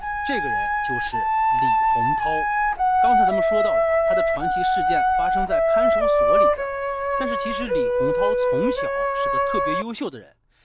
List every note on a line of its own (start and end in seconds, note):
0.00 1.09 G#5
1.11 2.19 A5
2.19 2.74 G#5
2.77 3.29 F#5
3.29 4.38 E5
4.38 5.47 F#5
5.48 6.00 E5
6.00 6.55 D5
6.56 7.65 C#5
7.67 8.75 B4
8.75 9.82 C#5